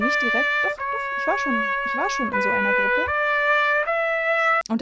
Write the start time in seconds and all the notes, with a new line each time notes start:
0.00 D5
0.78 C#5
2.31 B4
3.07 D5
3.86 E5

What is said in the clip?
nicht direkt, doch, doch, ich war schon, ich war schon in so einer Gruppe. Und